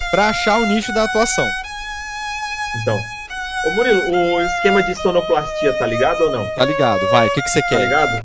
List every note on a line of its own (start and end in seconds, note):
0.00 0.81 F5
0.82 1.63 F#5
1.63 3.28 G#5
3.29 4.11 F#5
4.12 4.95 F5
4.96 6.58 D#5
6.58 7.37 C#5
7.37 8.19 F5